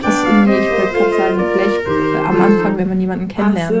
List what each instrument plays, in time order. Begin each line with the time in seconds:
0.00 tuba B3, clarinet D4, viola D5, trumpet G5
0.24 trumpet F5
0.45 tuba C4, clarinet G4, viola C5, trumpet D#5
0.70 tuba A#3
0.90 tuba A3, clarinet F4, trumpet F5
1.11 trumpet D#5
1.37 tuba A#3, viola A#4, trumpet D5
1.85 tuba D#3, clarinet G4, trumpet C5
2.29 tuba F3, clarinet F4, viola A4
2.53 clarinet D#4